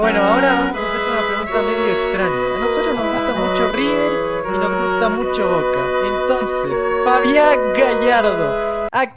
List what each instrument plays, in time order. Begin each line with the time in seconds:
0.00 bassoon F#3, clarinet C#4, oboe A#4, flute F#5
0.73 bassoon G#3, clarinet G#4, oboe B4, flute E5
1.46 bassoon A#3, clarinet F#4, oboe C#5
2.19 bassoon B3, oboe B4, flute D#5
2.60 bassoon A#3
2.96 bassoon G#3, clarinet E4, flute E5
3.33 bassoon F#3, clarinet F#4, flute D#5
3.70 bassoon E3, clarinet G#4, flute C#5
4.43 bassoon F#3, clarinet F#4, oboe A#4
5.19 bassoon B3, oboe B4, flute D#5
6.67 bassoon A#3, flute C#5, oboe C#5
7.39 bassoon B3, oboe B4, flute D#5
7.75 bassoon A#3
8.15 bassoon G#3, clarinet G#4, flute E5